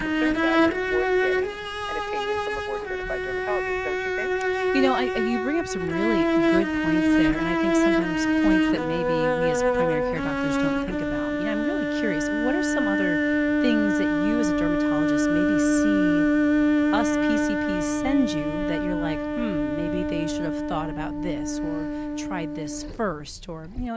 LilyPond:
\new Staff \with { instrumentName = "cello" } { \time 4/4 \tempo 4 = 84 dis'8 e'8 fis'4 gis'2 | fis'1~ | fis'16 e'4 dis'4 e'4 dis'8.~ | dis'16 b2 cis'4 d'8.~ |
d'1~ | d'1~ | d'1~ | d'1 | }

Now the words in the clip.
concerned about, it's worth getting an opinion from a board certified dermatologist, don't you think? You know, I, you bring up some really good points there, and I think sometimes points that maybe we as primary care doctors don't think about. You know, I'm really curious. What are some other things that you as a dermatologist maybe see us PCPs send you that you're like, hmm, maybe they should have thought about this or tried this first, or, you know,